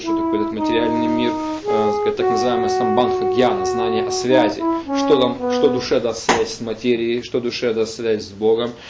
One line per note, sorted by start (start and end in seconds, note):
0.00 0.53 E4
0.53 1.60 D#4
1.61 2.15 G#4
2.15 4.26 F#4
4.26 4.53 D#4
4.56 4.82 E4
4.83 5.36 C#4
5.36 5.90 B3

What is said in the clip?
что такое этот материальный мир, э, сказать, так называемая самбандха гьяна, знание о связи, что, там, что душе даст связь с материей, что душе даст связь с Богом,